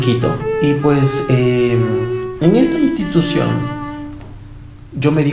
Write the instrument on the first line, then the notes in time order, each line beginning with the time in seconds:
viola
0.00 F#4
0.21 G#4
0.40 A4
0.81 G#4
1.39 F#4
2.42 E4
2.99 D4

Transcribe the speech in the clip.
Quito. Y pues eh, en esta institución yo me di